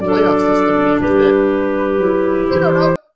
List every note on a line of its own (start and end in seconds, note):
0.00 0.98 F#3
0.00 1.99 D4
0.00 1.00 A4
0.00 0.99 D5
1.00 1.98 G3
1.00 2.96 G4
1.00 2.48 B4
1.98 2.47 F#3
1.98 2.96 E4
2.49 2.96 E3
2.49 2.96 C5